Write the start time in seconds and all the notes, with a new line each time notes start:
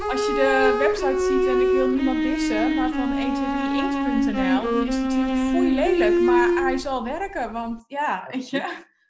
0.00 G#4
0.98 F#4
1.98 D#4
2.91 C#4
4.33 C4
4.62 A#3
4.87 C4
5.83 F4